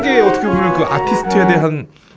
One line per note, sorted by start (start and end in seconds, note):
0.00 0.42 D#4
0.00 0.43 F#4
0.00 0.20 A#4
0.00 0.43 F#5
0.22 0.42 C5
0.42 0.62 C#4
0.42 0.83 F4
0.42 1.03 C#5
0.42 0.84 G#5
0.65 0.84 B3
0.84 1.03 A#3
0.84 1.24 F#4
0.84 1.22 A#5
1.03 1.24 G#3
1.03 1.23 B4
1.22 1.62 F#3
1.22 1.62 C#4
1.22 1.62 A#4
1.22 1.62 F#5